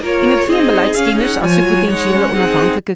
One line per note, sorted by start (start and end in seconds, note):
0.00 0.47 A#3
0.00 0.48 F4
0.00 0.47 A#4
0.00 0.49 C#5
0.47 0.93 C4
0.47 0.95 D#4
0.47 1.40 G#4
0.47 0.94 D#5
0.94 1.14 C#4
0.94 1.41 C#4
0.94 1.17 F5
1.14 1.37 D#4
1.14 1.43 F#5
1.41 1.62 F3
1.41 1.87 F4
1.41 2.33 C#5
1.41 1.89 G#5
1.62 1.86 F#3
1.89 2.33 G#3
1.89 2.12 D#4
1.89 2.79 F#5
2.12 2.33 C#4
2.33 2.79 C4
2.33 2.79 D#4
2.33 2.79 G#4